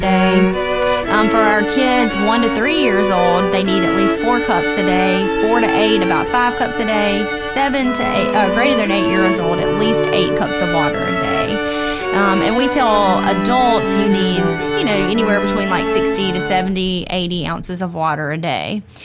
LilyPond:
<<
  \new Staff \with { instrumentName = "violin" } { \time 4/4 \tempo 4 = 115 cis''4 d''4 e''4 fis''4~ | fis''4 d''2 e''4 | fis''4. g''8 a''4. g''8 | fis''2. e''4 |
d''4 cis''4 d''2 | fis''4 e''4 fis''2~ | fis''4 e''2 fis''4~ | fis''4 e''2 fis''4 | }
  \new Staff \with { instrumentName = "violin" } { \time 4/4 ais'4 b'4 a'4. b'8 | cis''4 b'2 a'4~ | a'1~ | a'2. b'4~ |
b'4 a'2. | d''4 e''4 d''4 cis''4 | b'2 a'4. g'8 | a'8 fis'8 b'4 a'2 | }
  \new Staff \with { instrumentName = "viola" } { \time 4/4 fis'2 e'4 d'4 | cis'4 fis'4 g'4 e'4 | d'2 e'2 | d'2. b4~ |
b4 e'4 fis'2 | a'2. fis'8 e'8 | d'2 cis'4 d'4~ | d'2 cis'4 a4 | }
  \new Staff \with { instrumentName = "cello" } { \time 4/4 fis4 b4 cis'4 d'4 | ais4 b2 cis'4 | d'2 cis'2 | d'2. gis4~ |
gis4 a4 d2 | d'4 cis'4 d'4 ais4 | b8 a8 g4 a8 g8 fis8 e8 | d4 g4 a4 d4 | }
>>